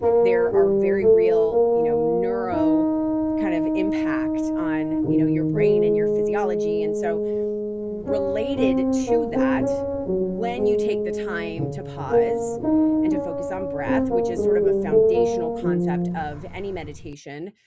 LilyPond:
\new Staff \with { instrumentName = "tuba" } { \time 4/4 \tempo 4 = 119 ais4 g4 a4 ais4~ | ais4 dis'2.~ | dis'2 dis4 gis4~ | gis1 |
cis'4 c'4 ais8 c'8 cis'4 | fis4 gis2 cis4 | ais4 dis'4 cis'4. c'8 | ais8 gis8 g8 a8 ais4 f4 | }